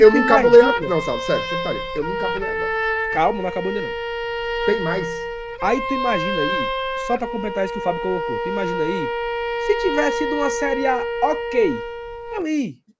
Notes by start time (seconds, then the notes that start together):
0.03 A4
0.41 A#4
0.81 C5
2.01 A#4
2.40 A4
3.20 A#4
5.58 C5
7.20 A#4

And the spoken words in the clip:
eu me encabulei. imagina. Não, Saulo, sério, sempre tá ali. Eu me encabulei agora. Calma, não acabou ainda não. Tem mais. Aí tu imagina aí, só para completar isso que o Fábio colocou, tu imagina aí, se tivesse sido uma série A ok, ali,